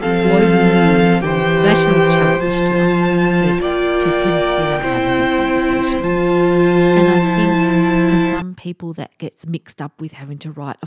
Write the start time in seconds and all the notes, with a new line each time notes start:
0.00 F3 C4 A4 F5
1.21 E3 G4 C5 G5
2.39 F3 F4 A5
3.59 A#3 D5 G5
4.82 C4 E4 C5
6.00 F3 F4 A5
7.22 E4